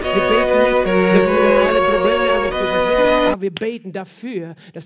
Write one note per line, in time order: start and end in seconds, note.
0.00 0.84 B3
0.00 2.92 F#4
0.00 0.46 C#5
0.00 0.85 D#5
0.46 0.85 B4
0.84 1.24 F#3
0.84 1.26 A#4
0.84 2.51 C#5
1.24 1.65 G#3
1.24 1.68 B4
1.69 2.52 A#3
1.69 2.50 C#5
2.50 3.34 B3
2.50 3.33 B4
2.50 3.34 D#5
2.97 3.34 D4